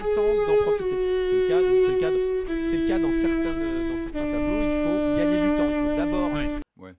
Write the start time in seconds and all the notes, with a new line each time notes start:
0.00 G#4
0.79 F#4
2.47 E4
4.12 D4